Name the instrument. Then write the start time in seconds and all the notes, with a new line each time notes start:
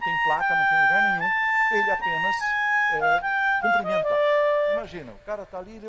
clarinet
0.00 A#5
0.39 G5
1.19 A5
2.00 A#5
2.40 G#5
3.00 F5
3.21 G5
3.61 F5
3.83 D#5
4.03 D5